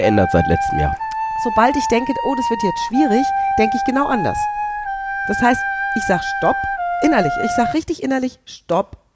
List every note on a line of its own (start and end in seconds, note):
0.00 0.97 G5
0.99 1.93 A5
1.93 2.89 A#5
2.93 3.89 G5
3.90 4.84 G#5
4.84 6.77 G5
6.77 7.74 F5